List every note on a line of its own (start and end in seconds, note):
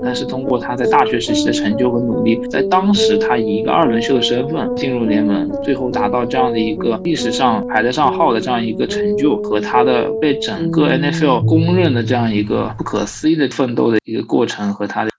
0.00 0.41 B3
0.41 0.81 C#4
0.81 1.23 A3
1.26 1.69 D4
1.70 2.10 C#4
2.10 2.53 B3
2.53 2.95 G3
2.95 3.80 A3
3.81 4.63 A#3
4.63 5.05 B3
5.05 5.47 D4
5.49 5.91 C#4
5.92 6.33 B3
6.33 6.76 A#3
6.76 7.18 F#3
7.18 8.02 B3
8.02 8.87 F#3
8.87 9.71 G#3
9.71 10.56 A3
10.56 11.40 E3
11.40 12.24 A2